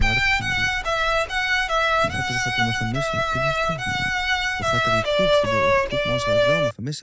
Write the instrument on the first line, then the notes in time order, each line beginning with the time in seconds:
violin
0.01 G5
0.41 F#5
0.84 E5
1.29 F#5
1.68 E5
2.09 F#5
2.94 E5
3.78 F#5
4.62 E5
5.05 D5
5.44 C#5
5.90 D5